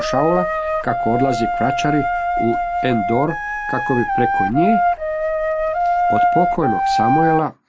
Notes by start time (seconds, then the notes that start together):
0.00 D#5
0.84 F5
3.27 G#5
4.08 G5
4.54 F5
4.97 D#5
5.73 F5
6.61 G5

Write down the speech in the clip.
Šaula kako odlazi kvačari u Endor kako bi preko nje od pokojnog Samuela